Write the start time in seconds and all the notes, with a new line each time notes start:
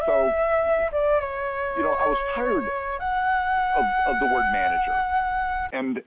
0.00 E5
0.91 D5
1.20 C#5
2.99 F#5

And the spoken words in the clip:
So, you know, I was tired of of the word manager, and